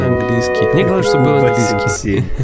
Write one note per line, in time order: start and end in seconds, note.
0.00 1.00 F#4
0.00 1.95 B4
0.00 0.97 D#5
0.07 0.54 B3
0.54 0.99 A3
0.99 1.96 G#3
0.99 1.96 G#4
0.99 1.96 F5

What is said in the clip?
на английский. Мне главное, чтобы был английский. 7